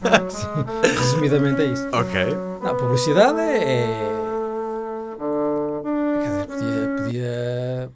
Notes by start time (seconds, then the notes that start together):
0.01 F#3
0.32 G#3
0.65 A3
0.95 B3
1.27 C#4
1.95 F#3
2.59 B3
3.24 A3
5.18 D3
5.82 D4
6.47 C#4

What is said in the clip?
Sim, resumidamente é isso. ok. Não, publicidade é, é- Quer dizer, podia, podia.